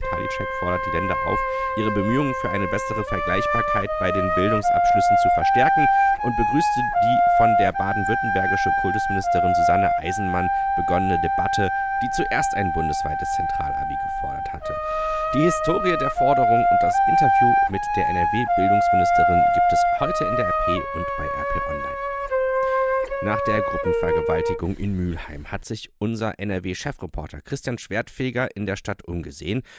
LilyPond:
\new Staff \with { instrumentName = "flute" } { \time 4/4 \tempo 4 = 78 c''1 | d''4 dis''4 f''4 g''4 | gis''4 f''4 g''2 | f''4 g''2.~ |
g''2. dis''4~ | dis''4 f''4 g''4 gis''4 | f''2 dis''4 cis''4~ | cis''4 c''4 cis''4 ais'4 | }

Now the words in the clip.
Karliczek fordert die Länder auf, ihre Bemühungen für eine bessere Vergleichbarkeit bei den Bildungsabschlüssen zu verstärken und begrüßte die von der baden-württembergische Kultusministerin Susanne Eisenmann begonnene Debatte, die zuerst ein bundesweites Zentralabi gefordert hatte. Die Historie der Forderung und das Interview mit der NRW-Bildungsministerin gibt es heute in der RP und bei RP Online. Nach der Gruppenvergewaltigung in Mülheim hat sich unser NRW-Chefreporter Christian Schwertfeger in der Stadt umgesehen